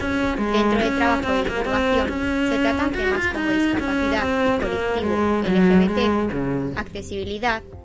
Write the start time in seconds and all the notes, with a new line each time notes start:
0.00 C#4
0.37 G#3
0.82 C#4
1.23 C4
1.48 A#3
1.64 C4
2.08 C#4
2.94 F#4
3.15 F4
3.34 D#4
3.79 C#4
4.18 C4
4.62 A#3
5.02 G#3
5.47 F#3
5.87 G#3
6.31 C#3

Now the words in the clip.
Dentro del trabajo de divulgación se tratan temas como discapacidad y colectivo LGBT, accesibilidad,